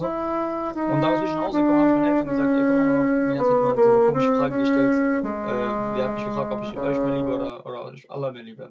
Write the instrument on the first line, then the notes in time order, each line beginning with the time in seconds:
bassoon
0.00 E4
0.74 D#4
1.52 D4
2.24 C#4
3.37 B3
3.75 A#3
4.12 C4
4.48 C#4
5.22 G#3
6.75 C#3